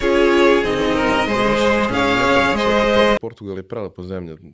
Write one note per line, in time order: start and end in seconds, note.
0.00 0.63 C#4
0.00 0.63 F4
0.00 0.95 G#4
0.00 0.64 C#5
0.63 1.26 C4
0.63 1.27 D#4
0.63 1.91 D#5
0.95 1.27 A#4
1.26 1.89 G#3
1.26 3.17 G#4
1.26 1.91 C5
1.89 2.53 C#4
1.89 2.55 F5
1.95 2.57 C#5
2.53 3.16 G#3
2.53 3.17 C5
2.53 3.17 D#5